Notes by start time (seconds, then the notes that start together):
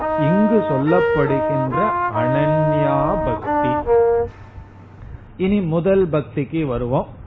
0.00 D#4
0.86 A#4
1.27 D#4
1.71 F4
2.13 D#4
3.45 D4
3.85 A#3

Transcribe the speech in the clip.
இங்கு சொல்லப்படுகின்ற அனன்யா பக்தி. இனி முதல் பக்திக்கு வருவோம்.